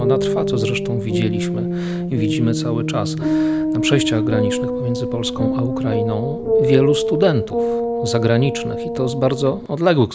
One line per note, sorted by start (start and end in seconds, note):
0.00 1.07 G3
1.09 2.12 F3
2.12 3.19 D#3
3.21 4.28 D#4
4.29 5.36 B3
5.37 5.90 C4
5.90 6.43 A#3
6.45 7.50 A3
7.50 9.64 A#3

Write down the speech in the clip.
Ona trwa, co zresztą widzieliśmy i widzimy cały czas na przejściach granicznych pomiędzy Polską a Ukrainą wielu studentów zagranicznych i to z bardzo odległych